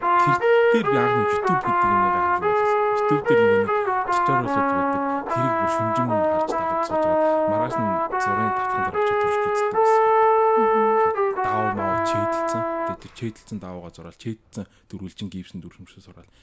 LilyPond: \new Staff \with { instrumentName = "trombone" } { \time 4/4 \tempo 4 = 148 f'4 ais'4 gis'4. fis'8 | f'2 gis'2 | ais'4 gis'8 fis'8 f'4 cis'4~ | cis'4 e'2 dis'4 |
e'4 dis'2 e'4 | fis'2 gis'2 | a'2.~ a'8 g'8 | fis'4 e'2. | }